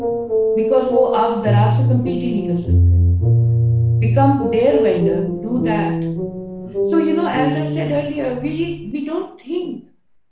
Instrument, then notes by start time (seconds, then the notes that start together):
tuba
0.00 A#3
0.28 A3
0.89 A#3
1.45 A#2
2.05 F3
2.65 F2
3.20 A#2
4.40 A#3
4.68 A3
4.99 G3
5.27 F3
5.59 E3
6.16 F#3
6.74 G3
7.33 D3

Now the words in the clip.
बिकॉज़ वो आप दराज से कम्पीट ही नहीं कर सकते। Become their vendor do that so you know as I said earlier we we don't think